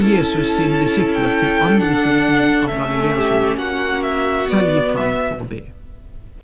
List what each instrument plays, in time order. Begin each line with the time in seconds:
0.00 cello C#4, viola E4, violin A4 A5
1.13 violin G5
1.76 viola D4, cello D4, violin F#5
2.67 cello A3, viola C#4, violin E5
3.14 violin G4
3.57 cello A#3, violin F#4 F#5
4.02 violin E5
4.47 viola B3, cello B3, violin D5
4.96 violin E5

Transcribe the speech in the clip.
Jesus sine disipler til andre siden av Galileasjøen. Selv gikk han for å be.